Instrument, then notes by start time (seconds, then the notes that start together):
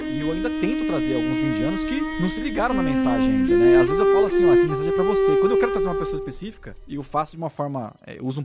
viola
0.00 D#4
2.68 C4
3.48 F4
3.87 G4
4.30 F4
4.68 G4